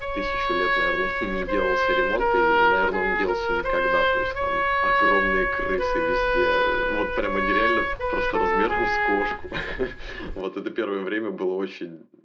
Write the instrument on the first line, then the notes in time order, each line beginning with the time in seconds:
oboe
0.00 C#5
1.47 C5
2.19 A#4
2.91 G#4
3.27 A#4
3.63 C5
4.34 C#5
5.78 B4
7.22 C#5
7.99 B4
8.33 A4
8.68 G#4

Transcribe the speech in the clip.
тысячу лет, наверное, не делался ремонт, и, наверное, он не делался никогда. То есть там огромные крысы везде. Вот прямо нереально просто размером с кошку. Вот это первое время было очень